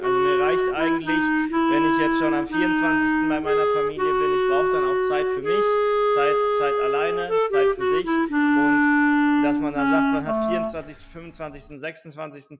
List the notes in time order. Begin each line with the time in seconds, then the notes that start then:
0.00 F#4
0.75 E4
1.02 D#4
1.49 E4
2.49 D#4
3.42 G#4
3.96 F#4
5.41 G#4
7.27 A4
7.50 G4
7.77 F#4
8.03 E4
8.29 D4
9.73 C#4
10.23 A3